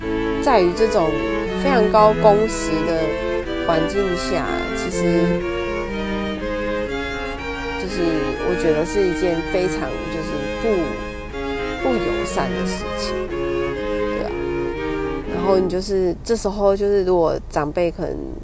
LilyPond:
<<
  \new Staff \with { instrumentName = "violin" } { \time 4/4 \tempo 4 = 122 a'4. b'8 cis''4 dis''4 | e''2 c''4 d''4 | e''4 f''4 c''4 cis''4 | dis''4 c''4 f''4 g''4 |
gis''2 g''2 | gis''2. f''4~ | f''4 dis''2 cis''4 | c''4 ais'2 gis'4 | }
  \new Staff \with { instrumentName = "violin" } { \time 4/4 e'4 fis'8 gis'8 a'2 | gis'4 b'4 a'4 g'4~ | g'4 f'8 g'8 a'4 ais'4~ | ais'4 gis'2 ais'4 |
gis'4 ais'2. | c''2. gis'4 | cis''4. c''16 ais'16 c''4 gis'4~ | gis'2 g'4 dis'4 | }
  \new Staff \with { instrumentName = "viola" } { \time 4/4 cis'4 d'4 e'4 fis'4 | b4 e'4. f'8 e'8 d'8 | c'2 f'2 | dis'2 cis'2 |
dis'4 ais4 dis'2~ | dis'2. cis'8 dis'8 | f'4 ais'4 gis'8 fis'8 f'4 | dis'4 f'4 dis'8 cis'8 c'4 | }
  \new Staff \with { instrumentName = "cello" } { \time 4/4 a,4 a4. gis8 fis4 | e4 gis4 a4 b4 | c'4 a4 f4 ais8 gis8 | g4 gis4 cis'8 c'8 ais4 |
c'4 d'4 dis'4 dis4 | gis2. cis'8 c'8 | ais8 gis8 fis4 gis4 cis4 | gis4 cis4 dis4 gis,4 | }
>>